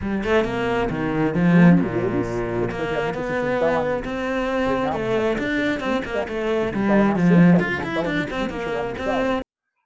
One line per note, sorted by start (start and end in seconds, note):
0.01 0.24 G3
0.24 0.44 A3
0.44 0.89 A#3
0.89 1.34 D#3
1.34 1.79 F3
1.80 2.70 A#2
2.70 3.14 A#3
3.14 4.03 B3
4.04 4.92 C4
4.92 5.37 A3
5.38 5.80 D4
5.80 6.02 C4
6.04 6.27 A#3
6.28 6.73 A3
6.73 7.16 G3
7.16 7.59 F3
7.59 7.82 F4
7.83 8.05 E4
8.05 8.27 D4
8.30 8.49 C4
8.49 8.94 A#3
8.98 9.42 C4